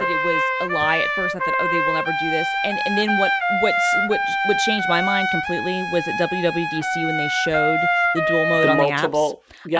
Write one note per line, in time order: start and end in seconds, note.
0.00 0.68 C5
0.68 1.36 D5
1.39 2.05 C5
2.05 2.70 G5
2.70 3.04 G#5
3.07 3.41 G5
3.41 4.09 F5
4.10 4.78 G5
4.78 5.44 F#5
5.44 6.80 G#5
6.81 7.49 F#5
7.52 8.16 F5
8.16 8.84 D#5